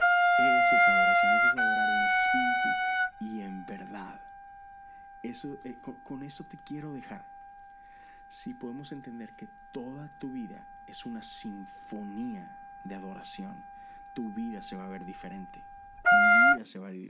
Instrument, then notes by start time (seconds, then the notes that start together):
trumpet
0.00 F5
1.56 F#5
3.10 G5
16.04 F5